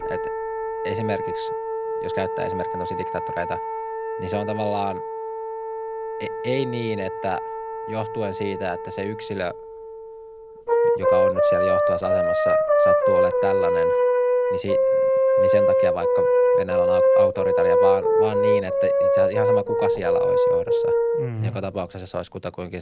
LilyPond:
\new Staff \with { instrumentName = "horn" } { \time 4/4 \tempo 4 = 90 a'1~ | a'1~ | a'1~ | a'1 |
ais'8 c''8 d''4 dis''4 d''8 c''8 | b'2 c''2 | b'4 c''4 b'4 a'8 b'8 | cis''4 b'8 ais'8 b'4 ais'4 | }